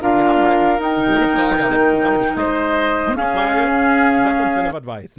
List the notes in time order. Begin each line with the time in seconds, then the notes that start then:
0.00 D4 F4 A#4 F5
0.78 D#4 G5
1.62 D#3
2.35 G#3 C5 D#5
3.15 C#4 G#4 F5